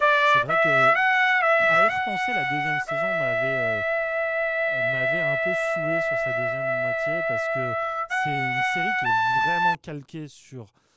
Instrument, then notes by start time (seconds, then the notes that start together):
trumpet
0.00 D5
0.48 E5
0.95 F#5
1.42 E5
1.89 F#5
2.87 E5
8.10 F#5
9.05 A5